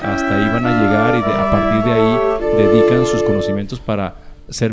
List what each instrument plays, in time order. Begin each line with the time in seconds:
0.00 bassoon C#4, viola E4 E5, clarinet G5
0.61 bassoon D4, viola F4, clarinet F5
0.90 viola A4 D5
1.20 bassoon G3, viola A#4, clarinet E5
1.51 viola E4
1.80 bassoon A3, viola A4 C#5
2.10 viola G4
2.38 bassoon D3, viola F4 A4, clarinet D5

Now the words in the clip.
hasta ahí van a llegar y a partir de ahí dedican sus conocimientos para ser